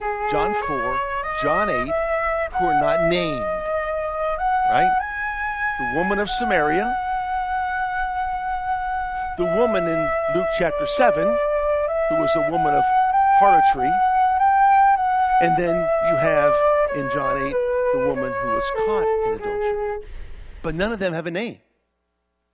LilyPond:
\new Staff \with { instrumentName = "flute" } { \time 4/4 \tempo 4 = 96 gis'4 cis''4 dis''4 e''4 | fis''8 e''8 dis''2 fis''4 | gis''2 fis''2~ | fis''2. e''4~ |
e''4 d''2 e''4 | fis''4 g''4 fis''4 g''4 | fis''4 e''4 d''4 cis''4 | b'4 cis''4 a'4 gis'4 | }